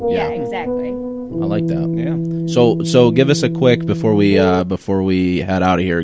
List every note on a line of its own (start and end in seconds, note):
0.00 0.64 A#3
0.64 1.30 B3
1.31 4.30 E3
4.30 4.61 A3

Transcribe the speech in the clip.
Yeah. yeah exactly. I like that. Yeah. So so give us a quick before we uh, before we head out of here.